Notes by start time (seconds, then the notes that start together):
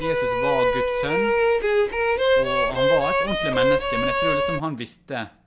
0.00 B4
1.06 A#4
1.61 G#4
1.91 A#4
2.18 C5
2.44 C#5
2.75 C5
3.00 C#5
3.27 D#5
3.53 C5
3.80 C#5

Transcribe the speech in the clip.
Jesus var Guds sønn, og han var et ordentlig menneske, men jeg tror liksom han visste